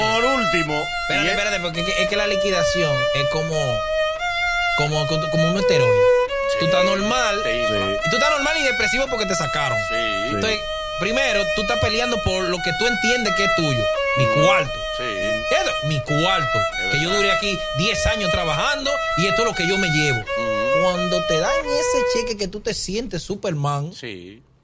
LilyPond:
\new Staff \with { instrumentName = "violin" } { \time 4/4 \tempo 4 = 86 e''4 f''4. dis''8 d''4~ | d''4 dis''4 f''4 dis''4 | b'4 cis''4 dis''4. e''8 | fis''4 e''2 dis''4~ |
dis''2 fis''4 e''8 dis''8 | cis''4 dis''2 e''4 | fis''8 e''8 dis''2 e''4 | fis''4 cis''4 dis''8. cis''16 b'4 | }